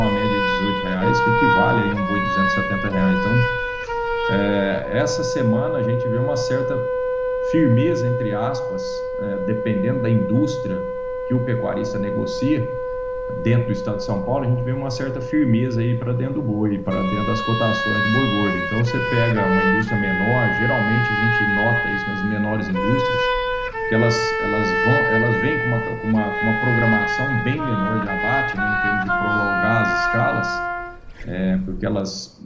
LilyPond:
\new Staff \with { instrumentName = "oboe" } { \time 4/4 \tempo 4 = 62 b'4 ais'4 cis''4 b'4 | ais'4 b'2.~ | b'1~ | b'1~ |
b'4. cis''2 b'8 | a'8 gis'2. b'8~ | b'8 a'2~ a'8 gis'4~ | gis'8 dis'8 gis'8 fis'8 f'2 | }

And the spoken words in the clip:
uma média de 18 reais, que equivale a um boi de 270 reais. Então, é, essa semana a gente vê uma certa firmeza, entre aspas, é, dependendo da indústria que o pecuarista negocia, dentro do estado de São Paulo, a gente vê uma certa firmeza aí para dentro do boi, para dentro das cotações do boi gordo. Então, você pega uma indústria menor, geralmente a gente nota isso nas menores indústrias, que elas, elas, vão, elas vêm com uma, com, uma, uma programação bem menor de abate, né, em termos de prolongar as escalas, é, porque elas,